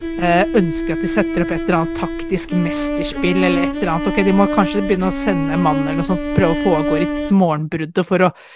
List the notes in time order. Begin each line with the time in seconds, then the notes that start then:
0.01 E4
2.49 D4
3.14 C#4
3.74 D4
5.00 C#4
6.08 D4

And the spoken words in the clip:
ønsker at de setter opp et eller annet taktisk mesterspill eller et eller annet. Ok, De må kanskje begynne å sende en mann eller noe sånt, prøve å få av gårde morgenbruddet for å